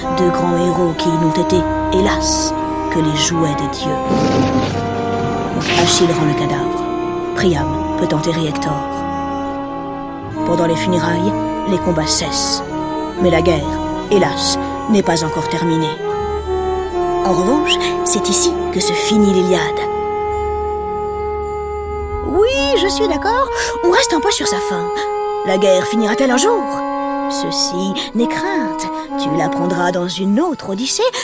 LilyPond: \new Staff \with { instrumentName = "saxophone" } { \time 4/4 \tempo 4 = 64 c'4 dis'2~ dis'8 cis'8 | c'4 ais4 f'2 | dis'4 cis'2 dis'4~ | dis'4 cis'8 dis'8 f'8 dis'8 cis'4 |
ais'4 gis'8 fis'8 f'2 | gis'1 | cis'4 ais'4 gis'2 | cis'2 dis'4 cis'4 | }